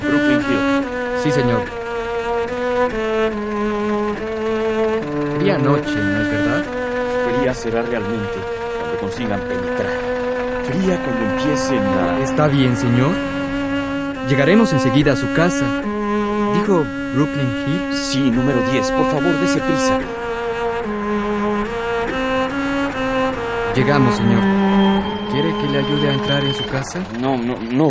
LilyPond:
\new Staff \with { instrumentName = "cello" } { \time 4/4 \tempo 4 = 72 d'8 cis'8 b4 ais4 b8 a8 | gis4 a4 d4 d'4 | b4 ais2 b4~ | b4 c'2 cis'4~ |
cis'4 c'4 cis'4 gis4 | cis'2 c'4 cis'8 c'8 | ais4 gis4 ais8 c'8 cis'8 c'8 | ais8 gis8 g4 gis2 | }